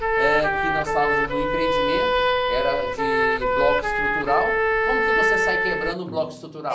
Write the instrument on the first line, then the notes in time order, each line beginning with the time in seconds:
oboe
0.00 A4
0.42 G4
0.85 A4
1.29 B4
2.97 A4
3.40 B4
3.82 G#4
4.26 A4